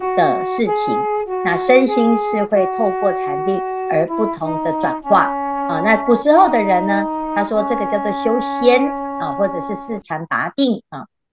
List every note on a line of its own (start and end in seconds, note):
0.00 0.61 F#4
0.65 1.25 G#4
1.25 1.84 F#4
1.84 2.47 G#4
2.50 4.05 F#4
4.05 4.36 E4
4.39 5.00 D#4
5.00 6.25 C#4
6.26 7.49 D#4
7.49 9.99 C#4